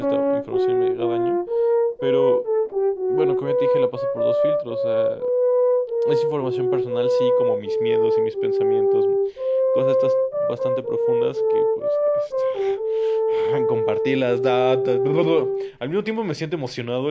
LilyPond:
\new Staff \with { instrumentName = "horn" } { \time 4/4 \tempo 4 = 122 cis'4 fis'4 f'4 ais'4 | b'4 a'8 g'8 fis'4 b'4 | cis''8 d''4 cis''4 b'4. | ais'4 fis'4 b'4. a'8~ |
a'4 g'2 c''4~ | c''4 d''8 c''8 ais'4 a'4 | d''4 c''8 g'8 a'2~ | a'4 g'2. | }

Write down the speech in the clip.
esta información y me haga daño. Pero, bueno, como ya te dije, la paso por dos filtros. Es información personal, sí, como mis miedos y mis pensamientos, cosas estas bastante profundas que, pues, este, compartirlas, datos. Al mismo tiempo me siento emocionado